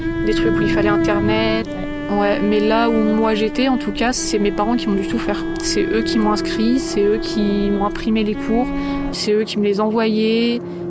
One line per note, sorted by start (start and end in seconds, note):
0.00 1.64 E4
1.64 4.14 D4
4.17 8.32 E4
8.32 9.14 C#4